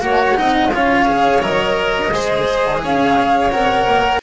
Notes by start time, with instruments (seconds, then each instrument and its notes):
0.00 double bass A#3, cello F#4, violin C#5, flute F#5
0.34 double bass C4, cello D#4, violin D#5
0.73 double bass C#4, cello F4, violin C#5, flute F5
1.05 cello G#4
1.41 double bass F#3, cello A#4, flute D#5
2.11 double bass G#3, cello G#4, violin C5
2.82 double bass C#4, violin C#5, flute F5
3.50 double bass C4, cello A#4, flute F#5
3.86 double bass A#3